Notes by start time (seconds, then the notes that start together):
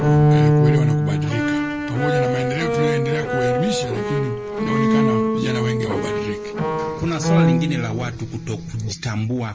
0.00 D3
1.29 D4
1.96 B3
2.58 A#3
3.25 B3
3.94 G#3
4.58 A3
5.94 G#3
6.58 D#3
7.23 E3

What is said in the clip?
ku, eh, kuelewa na kubadilika, pamoja na maendeleo tunayoendelea kuwaelimisha, lakini inaonekana vijana wengi hawabadiliki. Kuna swala lingine la watu kutokujitambua,